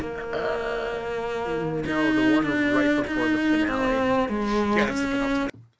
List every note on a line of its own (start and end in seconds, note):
0.00 1.84 A#3
1.86 2.42 D#4
2.42 3.04 D4
3.07 3.68 D#4
3.68 4.29 C4
4.29 4.88 G#3
4.88 5.49 C#4